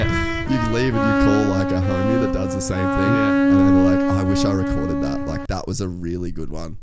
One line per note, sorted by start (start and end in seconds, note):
0.01 0.46 E4
0.46 0.91 D#4
0.91 1.81 C#4
1.81 2.72 C4
2.73 5.45 C#4